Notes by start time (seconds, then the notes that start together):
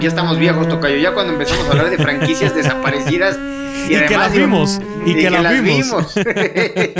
0.00 E3
0.86 B3
1.97 C4
3.09 C#4
4.24 G3
4.82 G#3